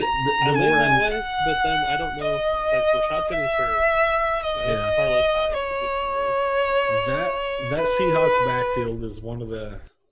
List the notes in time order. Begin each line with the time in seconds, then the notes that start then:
0.00 A#5
0.54 G#5
1.11 F#5
2.21 D#5
3.32 E5
4.42 D#5
5.54 C#5
7.76 B4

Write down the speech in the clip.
The- the- I lean that I'm- way, but then I don't know. Like Rashaad Penny's hurt. I guess Yeah. Carlos Hyde could get some work. That that Seahawks backfield is one of the